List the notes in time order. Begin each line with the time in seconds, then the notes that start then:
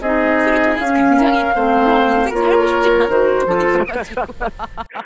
0.00 C4 D#4 G#4 D#5
0.79 C#4 F5
1.17 A#4
1.54 A3 C4 C5
2.29 A#3 F4 A#4 C#5
3.08 D#3 F#4 C5
3.46 F3 F4 A4